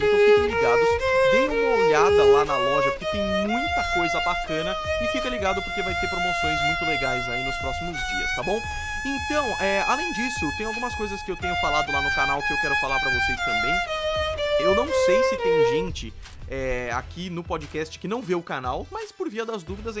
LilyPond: \new Staff \with { instrumentName = "violin" } { \time 4/4 \tempo 4 = 121 gis'4 ais'4 c''4 ais'4 | gis'4 cis''4 dis''4 f''4~ | f''4 dis''2 f''4~ | f''1 |
fis''4 gis''2.~ | gis''2. f''4 | g''4 gis''4 g''4 f''4 | dis''4 d''4 c''4 ais'4 | }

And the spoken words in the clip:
Então fiquem ligados, deem uma olhada lá na loja, porque tem muita coisa bacana. E fica ligado porque vai ter promoções muito legais aí nos próximos dias, tá bom? Então, é, além disso, tem algumas coisas que eu tenho falado lá no canal que eu quero falar para vocês também. Eu não sei se tem gente é, aqui no podcast que não vê o canal, mas por via das dúvidas é